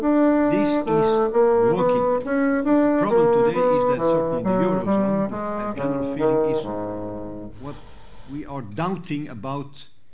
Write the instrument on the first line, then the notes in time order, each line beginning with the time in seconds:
bassoon
0.00 D4
0.85 A3
1.32 A#3
1.75 B3
2.25 C#4
2.64 D4
3.09 A#3
3.52 B3
3.96 E3
4.44 F#3
4.85 G3
5.30 G#3
5.75 C#3
6.18 D#3
6.62 G#2